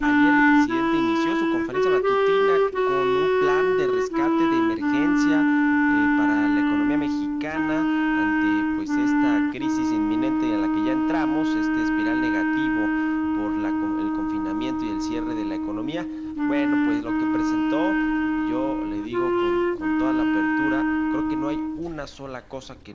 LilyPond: \new Staff \with { instrumentName = "clarinet" } { \time 4/4 \tempo 4 = 88 d'4 e'4. fis'8 g'4 | fis'2 e'4 d'4~ | d'2. dis'4~ | dis'4 d'4 dis'2~ |
dis'1~ | dis'1 | d'4 dis'2. | f'4 dis'2. | }